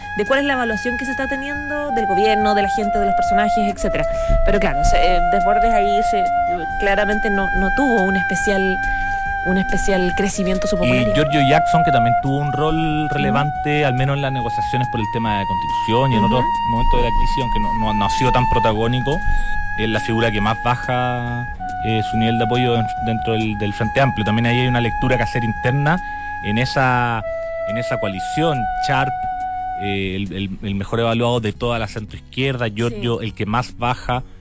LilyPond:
\new Staff \with { instrumentName = "flute" } { \time 4/4 \tempo 4 = 64 gis''2 g''4 f''4 | e''4 f''2 g''4~ | g''2. dis''4 | f''4 fis''2 gis''4 |
ais''2. a''4 | gis''2. fis''4~ | fis''4 gis''2.~ | gis''4 e''4 fis''2 | }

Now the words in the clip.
de cuál es la evaluación que se está teniendo del gobierno, de la gente, de los personajes, etcétera. Pero claro, se, eh, Desbordes ahí se, claramente no, no tuvo un especial un especial crecimiento su popularidad. Y Giorgio Jackson, que también tuvo un rol relevante, al menos en las negociaciones por el tema de constitución y en otros momentos de la crisis, aunque no, no, ha sido tan protagónico, es la figura que más baja eh, su nivel de apoyo dentro del, Frente Amplio. También ahí hay una lectura que hacer interna en esa, en esa coalición, Sharp, eh, el, mejor evaluado de toda la centroizquierda, Giorgio, el que más baja,